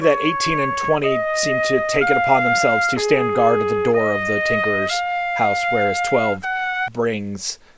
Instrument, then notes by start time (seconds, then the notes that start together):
trumpet
0.00 C#5
1.02 D#5
2.00 F5
2.96 G#4
3.93 D#5
4.89 F5
6.42 F#5